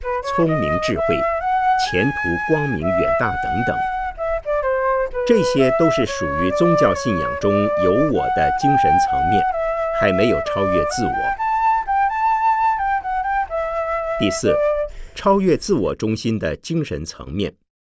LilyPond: \new Staff \with { instrumentName = "flute" } { \time 4/4 \tempo 4 = 129 b'8 cis''8 dis''4 e''4 fis''4 | gis''2 e''4 fis''4~ | fis''4 e''8 d''8 c''4 b'4 | e''4 cis''4 d''4 cis''4 |
d''4. fis''4 g''4 fis''8~ | fis''8 e''2 d''4 fis''8 | g''8 a''4 g''8 a''4. g''8 | fis''8 g''8 e''2 d''4 | }